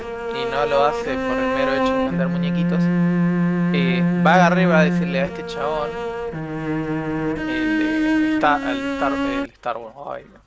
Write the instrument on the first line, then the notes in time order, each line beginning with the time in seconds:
cello
0.00 A#3
1.05 C4
2.10 F3
5.28 A#3
6.32 D#3
7.36 D#4
8.42 C#4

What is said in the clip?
y no lo hace por el mero hecho de vender muñequitos, eh, va a agarrar y va a decirle a este chabón, el de Star, el de Star, el Star Wars,